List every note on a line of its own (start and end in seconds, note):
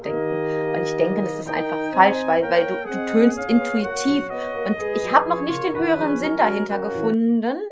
0.00 1.46 D#3
0.00 1.46 A#3
0.00 1.31 G4
0.00 1.46 D#5
1.31 1.42 G#4
1.45 1.92 D#4
1.45 2.40 D#4
1.45 1.91 A#4
1.45 1.93 G5
1.91 2.40 C4
1.91 2.37 C5
1.91 2.40 G#5
2.37 2.88 A#3
2.37 2.84 A#4
2.37 2.85 C#5
2.37 2.86 G5
2.84 3.36 C4
2.84 3.79 G#4
2.84 3.34 F#5
2.91 3.34 D#5
3.34 3.58 C#4
3.34 4.77 C#5
3.34 3.82 F5
3.58 3.81 B3
3.81 4.07 A#3
3.81 4.77 F#4
3.81 4.29 F#5
4.08 4.31 F#3
4.29 4.53 B3
4.29 5.24 D#5
4.53 4.77 A#3
4.77 5.02 G#3
4.77 5.47 G#4
4.77 5.48 B4
5.02 5.25 F#3
5.25 5.49 F3
5.25 5.74 C#5
5.47 5.73 C#3
5.47 5.71 F4
5.47 5.97 A#4
5.74 5.96 D#3
5.74 5.97 F#4
5.74 6.21 B4
5.96 6.20 F3
5.96 6.68 C#4
5.96 6.20 G#4
6.20 6.91 F#3
6.20 6.68 F#4
6.20 6.69 A#4
6.68 7.14 A#3
6.68 7.14 C#4
6.68 7.14 F#4
6.94 7.14 E3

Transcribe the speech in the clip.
denken? Und ich denke, das ist einfach falsch, weil, weil du, du tönst intuitiv. Und ich habe noch nicht den höheren Sinn dahinter gefunden.